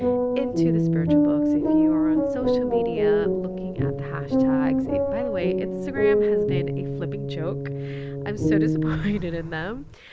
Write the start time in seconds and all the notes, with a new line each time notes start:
0.00 B3
0.53 E3
1.07 D4
1.64 D#4
2.15 C#4
2.43 B3
2.70 A#3
2.96 G#3
3.22 F#3
3.78 C#3
4.30 C4
4.88 C#4
5.41 F#3
5.96 G#3
6.47 C#3
8.40 D#3